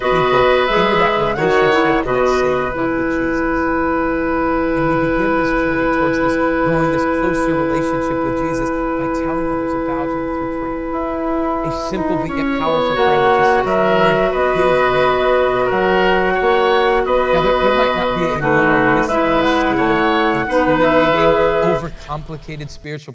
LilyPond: <<
  \new Staff \with { instrumentName = "flute" } { \time 4/4 \tempo 4 = 88 dis''4 e''4 fis''4 dis''4 | gis''1~ | gis''1~ | gis''1~ |
gis''2. fis''4 | e''4 dis''2 fis''4~ | fis''4 dis''2 b'4 | e''8 fis''2 e''4. | }
  \new Staff \with { instrumentName = "oboe" } { \time 4/4 b'2 cis''4 b'4~ | b'1~ | b'1~ | b'1~ |
b'2 cis''2 | ais'4 b'2 ais'4 | cis''4 b'2 fis'4 | b'4 cis''4 b'2 | }
  \new Staff \with { instrumentName = "clarinet" } { \time 4/4 fis'4 gis'4 fis'8 e'8 fis'4 | e'1~ | e'1~ | e'1~ |
e'2. fis'4~ | fis'1~ | fis'2. dis'4 | e'2 dis'4 gis'4 | }
  \new Staff \with { instrumentName = "bassoon" } { \time 4/4 b4 gis4 dis4 b,4 | e1~ | e1~ | e1 |
e'4. dis'8 cis'8 b8 ais4 | fis4 b2 fis4 | ais4 b4 b,4 a4 | gis4 a4 b4 e4 | }
>>